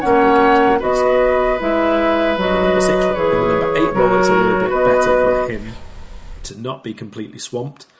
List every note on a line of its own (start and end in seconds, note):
0.00 0.81 A#3
0.00 0.79 C#4
0.00 0.78 C#5
0.00 0.78 F#5
0.79 1.59 B3
0.79 1.57 F#4
0.79 3.90 B4
0.79 1.59 D#5
1.59 2.37 G#3
1.59 2.37 E4
1.59 2.38 E5
2.37 3.14 F#3
2.37 3.15 F#4
2.37 3.14 D#5
3.14 3.93 E3
3.14 3.93 G#4
3.14 4.70 C#5
3.93 4.70 F#3
3.93 5.50 F#4
3.93 4.69 A#4
4.69 5.49 B3
4.69 5.47 B4
4.69 5.50 D#5